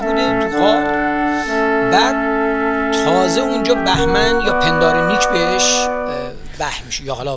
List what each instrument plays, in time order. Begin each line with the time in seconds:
0.00 bassoon A3, clarinet C#4, oboe A4, flute E5
0.50 bassoon D3, clarinet D4, flute F#5
1.44 bassoon A3, clarinet C#4, flute E5
3.73 oboe G4
3.92 bassoon A#3, oboe F#4, flute F#5
4.43 bassoon B3, clarinet B3, flute D5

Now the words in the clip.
بوده تو غار بعد تازه اونجا بهمن یا پندار نیک بهش وحی میشه یا حالا